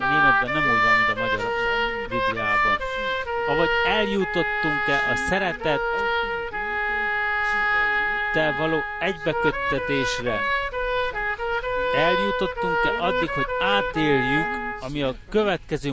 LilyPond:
\new Staff \with { instrumentName = "oboe" } { \time 4/4 \tempo 4 = 129 g'4 d''4. c''8 ais'4~ | ais'8 c''8 d''4 c''4 ais'4~ | ais'4 gis'2. | ais'2 gis'2~ |
gis'1 | ais'8 cis''8 b'4 cis''4 b'4 | gis'8 ais'8 b'2 ais'4 | b'8 cis''8 b'4 gis'2 | }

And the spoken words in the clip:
a németben nem úgy van, mint a magyar Bibliában, avagy eljutottunk-e a szeretet te való egybeköttetésre, eljutottunk-e addig, hogy átéljük, ami a következő